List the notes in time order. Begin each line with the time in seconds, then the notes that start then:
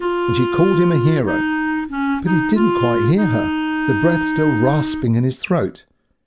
0.00 F4
1.23 D#4
1.89 C#4
2.23 D#4
2.54 F4
3.14 D#4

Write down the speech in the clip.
and she called him a hero. But he didn't quite hear her, the breath still rasping in his throat.